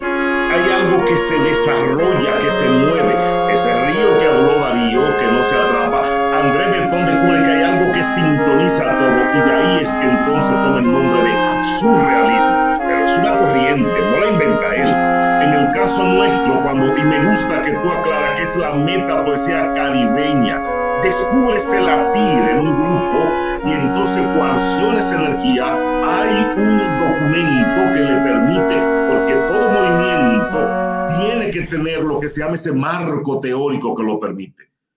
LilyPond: <<
  \new Staff \with { instrumentName = "flute" } { \time 4/4 \tempo 4 = 61 cis''2 dis''4 f''4 | fis''2 f''2 | dis''2. gis''4 | g''4 f''4 dis''4 f''4 |
fis''4 gis''2 f''4~ | f''2 fis''4 gis''4 | fis''2. gis''4 | e''2 dis''4 cis''4 | }
  \new Staff \with { instrumentName = "oboe" } { \time 4/4 gis'4 ais'4 c''4 cis''4~ | cis''4 c''4 cis''4 gis'4~ | gis'4 g'4 gis'8 ais'8 c''4 | ais'4 gis'8 ais'8 c''8 ais'8 gis'4 |
ais'4 gis'4 c''4 cis''4~ | cis''2.~ cis''8 b'8 | ais'2 b'8 a'8 gis'4~ | gis'4 fis'2. | }
  \new Staff \with { instrumentName = "clarinet" } { \time 4/4 f'2 gis'2 | ais'4 gis'2 cis'4 | c'8 cis'8 dis'8 cis'8 c'4 f'8 dis'8 | cis'8 dis'8 f'8 g'8 gis'4 c'4 |
cis'4 dis'4 gis'2~ | gis'2 cis'8 dis'8 f'4 | cis'2 dis'2 | cis'2 b4 ais4 | }
  \new Staff \with { instrumentName = "bassoon" } { \time 4/4 cis'8 c'8 ais4 gis8 fis8 f4 | dis4 gis4 cis4 cis'4 | gis8 ais8 c'8 ais8 gis8 g8 f4 | ais8 c'8 cis'4 gis4 f4 |
ais4 c'4 gis4 cis'4~ | cis'4 b4 ais4 cis4 | fis2 b4 c'4 | cis'4 ais4 b4 fis4 | }
>>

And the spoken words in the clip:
hay algo que se desarrolla, que se mueve. Ese río que habló Darío, que no se atrapa, André Bertón descubre que hay algo que sintoniza todo y de ahí es que entonces toma el nombre de surrealismo. Pero es una corriente, no la inventa él. En el caso nuestro, cuando, y me gusta que tú aclaras que es la meta poesía caribeña, descubre ese latir en un grupo y entonces coacciona esa energía, hay un documento que le permite, porque todo movimiento tiene que tener lo que se llama ese marco teórico que lo permite.